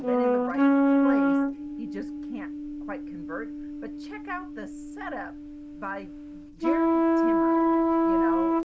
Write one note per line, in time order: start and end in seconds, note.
0.00 0.51 B3
0.51 1.50 C#4
1.50 6.58 D4
6.58 8.61 E4